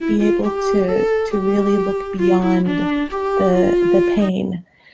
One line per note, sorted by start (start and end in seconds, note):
0.00 0.20 E4
0.20 0.42 F4
0.44 0.88 G4
0.88 1.30 A4
1.30 2.18 G4
2.18 2.40 F4
2.42 2.64 E4
2.65 3.09 D4
3.11 3.53 G4
3.53 4.19 F4
4.21 4.29 D#4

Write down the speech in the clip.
be able to to really look beyond the the pain.